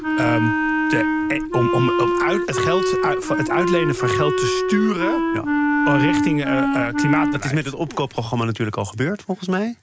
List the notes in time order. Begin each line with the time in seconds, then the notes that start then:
0.00 D#4
1.49 F4
2.49 F#4
3.23 D#4
3.46 F4
3.95 F#4
4.95 E4
5.42 D4
6.39 C#4
6.89 D4